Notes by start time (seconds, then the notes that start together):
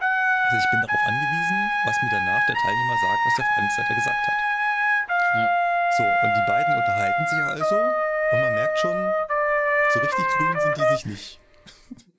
0.00 F#5
0.87 G#5
2.54 A#5
3.39 G#5
5.08 F5
7.59 D#5
9.28 D5
10.11 C5
10.54 D5
10.78 D#5